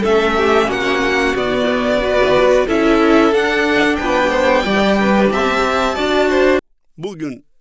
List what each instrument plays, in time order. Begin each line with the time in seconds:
0.00 cello A3, viola C#4, violin A4 E5
0.37 violin G4
0.67 cello A#3, violin F#4 F#5
1.34 cello B3, viola B3, violin D5
2.00 viola F#4, violin B4
2.66 cello C#4, viola E4, violin A4 E5
3.32 cello D4, viola D4, violin F#5
3.95 cello B3, violin B4 G5
4.30 violin C5
4.64 cello G3, viola G4, violin D5
5.00 violin B4
5.30 cello C4, violin E5 A5
5.95 cello D4, viola F#4, violin D5
6.30 violin C5